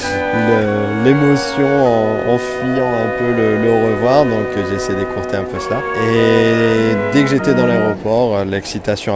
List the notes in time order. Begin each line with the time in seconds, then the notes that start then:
0.00 B3 D4 B4 G5
0.62 A#3 C#4 C#5 F#5
1.84 B3 F#4 B4 D#5
5.52 A#3 C#5
6.14 B3 B4 D#5
6.46 A#3
6.74 G#3 B3 E5
7.36 F#3 D#4 A#4 D#5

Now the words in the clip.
l'émotion en, fuyant un peu le, au revoir. Donc j'ai essayé d'écourter un peu cela. Et dès que j'étais dans l'aéroport, l'excitation